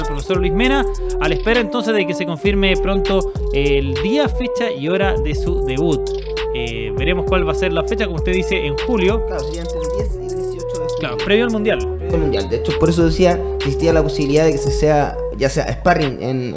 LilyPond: \new Staff \with { instrumentName = "horn" } { \time 4/4 \tempo 4 = 125 a'8 g'4. fis'4 d'4~ | d'4 g'2 gis'4 | a'4 b'4 a'4 g'4~ | g'4 a'4 g'2~ |
g'4 a'2. | b'4 fis'4 b'4 a'8 g'8 | fis'4 g'4 a'4 g'4~ | g'2 gis'4 a'8 b'8 | }